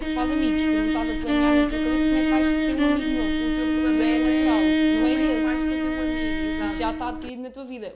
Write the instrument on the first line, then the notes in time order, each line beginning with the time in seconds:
viola
0.01 D#4
1.27 D4
1.71 D#4
2.78 D4
2.99 D#4